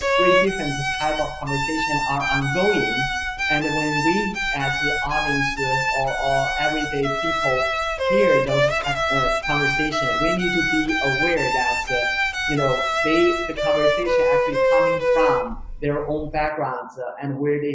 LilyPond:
\new Staff \with { instrumentName = "violin" } { \time 4/4 \tempo 4 = 124 cis''4 fis''2 a''4~ | a''8 g''8 fis''2 g''8 a''8~ | a''4 g''8 fis''4 gis''4 a''8~ | a''8 fis''2 e''4.~ |
e''8 c''4 d''8 e''16 f''16 e''4 g''8~ | g''8 e''4 fis''4 g''4 a''8~ | a''8 g''4 fis''8 e''2 | d''4 b'4 c''4 b'4 | }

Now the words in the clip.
three different type of conversation are ongoing, and when we as the audience uh, or, or everyday people hear those tech, uh, conversation, we need to be aware that uh, you know they the conversation actually coming from their own backgrounds uh, and where they